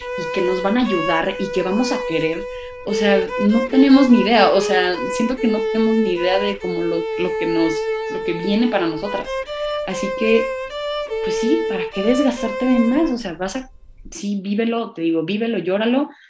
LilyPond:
\new Staff \with { instrumentName = "violin" } { \time 4/4 \tempo 4 = 146 b'2 cis''4 b'4~ | b'2. a'4 | b'8 c''8 a'8 c''8 b'8 a'8 gis'4 | b'4 a'2 b'4 |
a'1~ | a'2 b'8 c''8 d''4 | c''2 d''4 a'4~ | a'4 d''4 c''2 | }